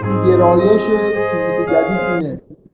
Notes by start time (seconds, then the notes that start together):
0.00 G#2 C4 D#4 G#4
0.56 G#3 G#4 D#5
1.12 G#4 C5
1.66 C#4 C#5 F5
1.94 C5